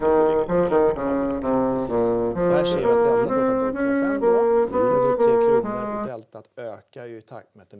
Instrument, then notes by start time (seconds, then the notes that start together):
bassoon
0.00 D#3
0.48 F3
0.69 D#3
0.95 C#3
1.41 C3
1.87 A#2
2.34 F3
2.82 A#3
3.27 C4
3.73 C#4
4.20 A#3
4.71 B3
5.17 A#3
5.62 G#3